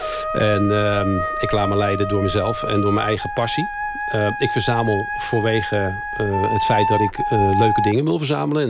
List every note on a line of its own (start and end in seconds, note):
0.00 3.16 D#5
3.18 6.31 G#5
6.31 7.10 A5
7.15 7.92 G#5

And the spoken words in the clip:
En uh, ik laat me leiden door mezelf en door mijn eigen passie. Uh, ik verzamel voorwege uh, het feit dat ik uh, leuke dingen wil verzamelen...